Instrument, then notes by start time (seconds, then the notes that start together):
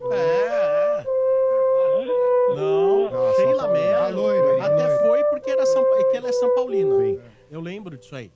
horn
0.00 B4
0.49 D5
1.04 C5
2.05 B4
2.57 G4
3.10 C5
3.61 D5
4.13 C5
4.62 D5
5.42 C5
6.20 B4
6.69 G4